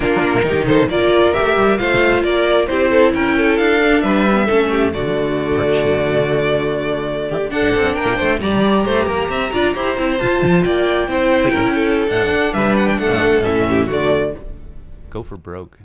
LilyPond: <<
  \new Staff \with { instrumentName = "violin" } { \time 4/4 \tempo 4 = 134 ais'4. c''8 d''4 e''4 | f''4 d''4 c''4 g''4 | f''4 e''2 d''4~ | d''1~ |
d''8. fis''4 g''4 ais''4~ ais''16~ | ais''2~ ais''8. a''4 g''16~ | g''2. fis''4 | e''8 fis''16 g''16 fis''4 e''4 d''4 | }
  \new Staff \with { instrumentName = "violin" } { \time 4/4 f'4 g'8 a'8 ais'2 | c''4 ais'4 g'8 a'8 ais'8 a'8~ | a'4 b'4 a'8 g'8 fis'4~ | fis'1~ |
fis'16 g'8 a'4 ais'8 c''8 d''4 c''16~ | c''16 ais'8 e''8 d''8 c''2 d''16~ | d''8. c''4 ais'8 a'4.~ a'16 | b'4 a'4. g'8 fis'4 | }
  \new Staff \with { instrumentName = "viola" } { \time 4/4 d'4 dis'4 f'4 g'4 | f'2 e'2~ | e'8 d'4 cis'16 b16 cis'4 a4~ | a1~ |
a8. d'2 g'4~ g'16~ | g'4~ g'16 f'8 g'8 e'8 f'4~ f'16~ | f'8. e'2~ e'16 d'4~ | d'2 cis'4 a4 | }
  \new Staff \with { instrumentName = "cello" } { \time 4/4 ais4 dis4 ais4 a8 g8 | a4 ais4 c'4 cis'4 | d'4 g4 a4 d4~ | d1~ |
d8. d'8 c'8 ais8 a8 g4 a16~ | a16 ais8 c'8 d'8 e'8 c'8 f'8 f8 ais16~ | ais8. c'4 cis'4~ cis'16 d'4 | g4 a4 a,4 d4 | }
>>